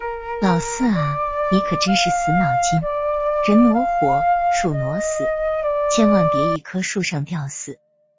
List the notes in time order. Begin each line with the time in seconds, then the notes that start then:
0.00 A#4
0.94 D5
1.87 F5
2.81 D5
3.73 F5
4.70 D#5
5.63 D5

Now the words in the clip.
老四啊，你可真是死脑筋，人挪活，树挪死，千万别一棵树上吊死。